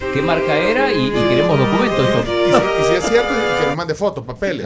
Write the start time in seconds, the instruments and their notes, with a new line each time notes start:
0.00 cello C4, viola D#4, violin G4 C5
0.39 cello A#3
0.75 cello G#3, violin G#4
1.12 viola F4, violin D5
1.48 cello G3, viola G4, violin A#4 D#5
1.89 cello G#3, violin C5
2.23 cello A#3, viola F4, violin A#4 D5
2.61 viola G4, violin D#5
2.98 viola G#4, violin D5 F5
3.21 cello B3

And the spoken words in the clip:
¿Qué marca era? Y, y queremos documentos. Esto, Y si, y si es cierto, y que nos mande fotos, papeles.